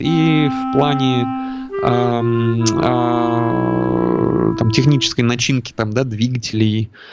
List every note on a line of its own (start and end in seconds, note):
0.00 1.69 C4
1.69 2.12 G4
2.15 2.57 F4
2.57 5.14 E4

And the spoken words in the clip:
И в плане а, а, там, технической начинки, там, да, двигателей,